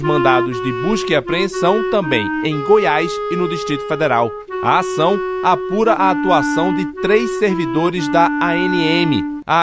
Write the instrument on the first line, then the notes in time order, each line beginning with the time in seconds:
clarinet
0.01 F4
0.48 F#4
1.24 F4
1.49 F#4
1.98 D#4
2.47 G#4
4.48 F#4
5.82 E4
5.96 D4
6.93 F#4
7.44 E4
7.94 D4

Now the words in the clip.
mandados de busca e apreensão também em Goiás e no Distrito Federal. A ação apura a atuação de três servidores da ANM, a